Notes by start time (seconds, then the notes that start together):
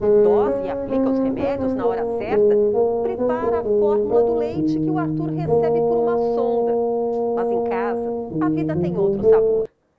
0.01 G#3
0.45 C#4
0.89 C4
1.38 C#4
1.58 C4
1.81 A#3
2.30 G#3
2.73 A#3
3.18 B3
3.42 A#3
3.63 G#3
4.10 A#3
4.53 D#3
5.47 A#3
8.30 D#3
8.74 F3
8.96 G3
9.21 A3